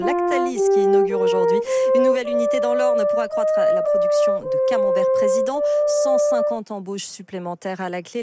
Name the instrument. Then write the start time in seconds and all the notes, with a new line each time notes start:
horn
0.00 F4
0.54 G4
1.09 A#4
1.65 C5
2.23 D5
3.30 D#5
3.85 D5
4.42 C5
5.52 D5